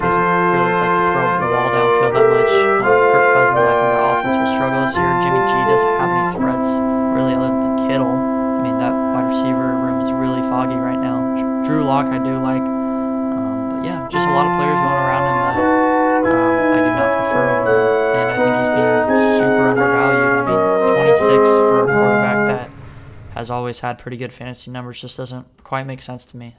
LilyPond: <<
  \new Staff \with { instrumentName = "trumpet" } { \time 4/4 \tempo 4 = 85 c''2 d''4 e''4 | f''4 g''2 a''4~ | a''4 g''2.~ | g''1~ |
g''1 | a''2. gis''4~ | gis''4 fis''2 gis''8 fis''8 | f''4 dis''2 f''4 | }
  \new Staff \with { instrumentName = "horn" } { \time 4/4 a'2 ais'2 | c''4 d''4 c''2~ | c''1~ | c''1~ |
c''1~ | c''4. cis''8 b'2 | cis''2 b'8 a'8 gis'4~ | gis'4 ais'4 gis'2 | }
  \new Staff \with { instrumentName = "trombone" } { \time 4/4 f'2. g'4 | f'2 e'4 f'4~ | f'4 e'2.~ | e'1~ |
e'1 | f'2 fis'4 e'4~ | e'2 dis'2 | cis'4. c'16 ais16 c'4 gis4 | }
  \new Staff \with { instrumentName = "tuba" } { \time 4/4 f2 ais4 a8 g8 | a4 ais4 c'4 f8 g8 | a8 f8 c'2.~ | c'1~ |
c'1 | f4 cis'4 dis'4 e'8 dis'8 | cis'8 b8 a4 b4 c'4 | cis'4 fis4 gis4 cis4 | }
>>